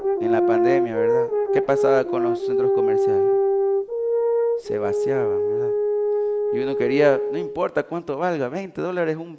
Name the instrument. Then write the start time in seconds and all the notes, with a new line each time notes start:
horn
0.00 G4
0.16 F4
0.92 A#4
1.28 G#4
1.45 G4
1.66 G#4
2.03 F4
2.38 G4
3.88 A#4
4.65 G#4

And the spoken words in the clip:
En la pandemia, ¿verdad? ¿Qué pasaba con los centros comerciales? Se vaciaban, ¿verdad? Y uno quería, no importa cuánto valga, 20 dólares,